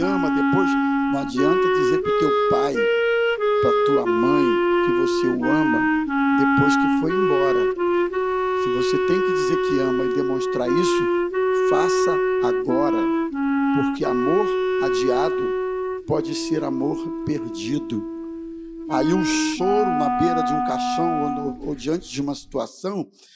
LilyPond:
\new Staff \with { instrumentName = "clarinet" } { \time 4/4 \tempo 4 = 89 cis'2 fis'4 gis'4 | ais'4 gis'4 f'2 | dis'4 cis'4. fis'4 f'8 | fis'2.~ fis'8. f'16~ |
f'8. fis'2 e'4 cis'16~ | cis'8. fis'2. e'16~ | e'1 | dis'4 b2. | }